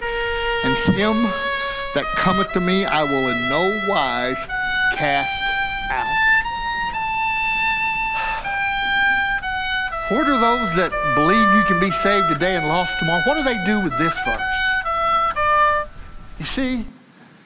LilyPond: \new Staff \with { instrumentName = "oboe" } { \time 4/4 \tempo 4 = 121 ais'2 cis''2 | dis''4 e''2.~ | e''4 fis''4 g''2 | a''4 ais''4 a''2~ |
a''4 g''2 fis''4 | e''2 d''2 | e''4 fis''2. | e''8 fis''16 g''16 fis''4 e''4 d''4 | }